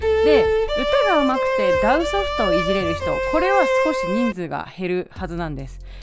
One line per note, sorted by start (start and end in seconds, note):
0.01 0.68 A4
0.68 1.33 D5
1.33 1.99 C5
1.99 2.99 D5
2.99 4.32 C5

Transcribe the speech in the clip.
で歌が上手くて DAWソフトをいじれる人これは少し人数が減るはずなんです。